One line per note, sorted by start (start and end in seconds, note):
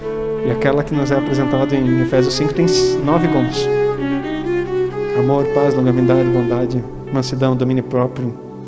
0.00 0.92 A3
0.92 1.86 D4
1.86 2.09 E4
2.09 2.32 F#4
2.33 2.54 G#4
2.54 3.01 F#4
3.05 3.52 D#4
3.52 3.98 G#4
3.98 4.21 C#4
4.23 4.44 D#4
4.44 4.66 F4
4.66 4.89 F#4
4.91 5.38 G#4
5.38 5.84 A4
5.84 6.78 F4